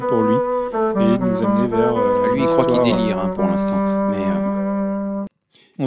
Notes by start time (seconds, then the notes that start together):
0.00 B3
0.72 A3
0.94 G3
1.19 F#3
1.42 G3
1.71 A3
1.93 B3
2.36 E3
2.90 F#3
3.36 G3